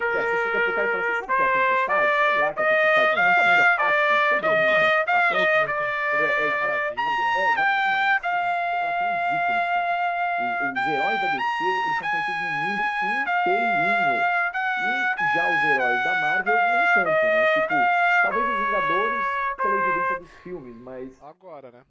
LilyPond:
\new Staff \with { instrumentName = "trumpet" } { \time 4/4 \tempo 4 = 95 ais'2 c''4 d''4 | dis''4 f''4 d''4 dis''4 | f''8 dis''8 d''2 ais''4 | g''4 f''2.~ |
f''4 g''4 ais''4 gis''4~ | gis''4 f''2 fis''4 | gis''4 fis''4 f''4 dis''4 | f''4 cis''2 c''4 | }